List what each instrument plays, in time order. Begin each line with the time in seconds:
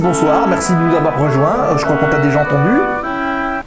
0.00 bassoon A3, clarinet C#4, oboe E4, flute A4
0.60 bassoon G#3, clarinet B3, flute B4
1.19 bassoon A3, clarinet A3, flute C#5
1.52 clarinet B3, flute D5
1.79 bassoon A#3, clarinet C#4, oboe F#4, flute E5
2.42 clarinet B3, bassoon B3, flute D5
2.99 bassoon C#4, clarinet E4, oboe E4, flute G5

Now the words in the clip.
bonsoir. Merci de nous avoir rejoints. Je crois qu'on t'a déjà entendu.